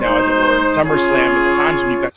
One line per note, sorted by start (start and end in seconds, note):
0.00 0.82 G#3
0.00 0.87 D#4
0.00 0.83 C5
0.82 2.07 C#3
0.82 2.09 F4
0.82 2.08 G#4
0.82 2.09 C#5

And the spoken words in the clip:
now, as it were, and SummerSlam, and the times when you've got